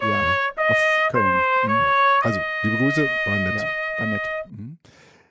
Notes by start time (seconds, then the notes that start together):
0.00 C#5
0.57 D#5
1.14 C5
1.67 C#5
2.21 D#5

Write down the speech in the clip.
Ja. ja. Aus Köln. Mhm. Ja. Also, liebe Grüße, war nett. Ja, war nett. Mhm.